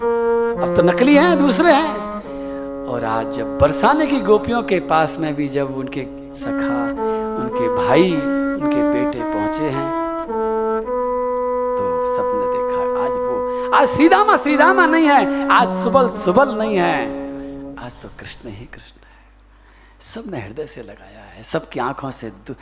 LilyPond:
\new Staff \with { instrumentName = "bassoon" } { \time 4/4 \tempo 4 = 108 ais4 f4 fis4 gis4 | cis1~ | cis2.~ cis8 cis'8~ | cis'8 a4 b4 cis'4 d'8~ |
d'8 dis'4 e'4 a4 b8~ | b1~ | b2 c'4 cis'4 | fis4 gis4 cis2 | }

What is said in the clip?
अब तो नकली हैं, दूसरे हैं। और आज जब बरसाने की गोपियों के पास में भी जब उनके सखा, उनके भाई, उनके बेटे पहुँचे हैं तो सबने देखा, आज वो, आज श्रीदामा श्रीदामा नहीं है, आज सुबल सुबल नहीं है। आज तो कृष्ण ही कृष्ण है। सबने हृदय से लगाया है, सबकी आँखों से